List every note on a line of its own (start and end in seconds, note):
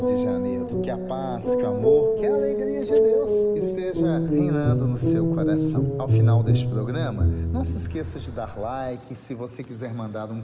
0.00 0.71 B3
0.71 1.43 F#3
1.45 1.81 B3
1.81 2.16 A3
2.16 2.88 G#3
2.88 3.24 A3
3.24 3.58 G#3
3.58 3.94 F#3
3.94 4.27 E3
4.27 4.63 D3
4.64 5.00 B2
5.02 5.36 E3
5.36 5.71 D#3
5.75 6.07 C#3
6.07 6.43 A2
6.46 7.18 B2
7.18 7.89 E2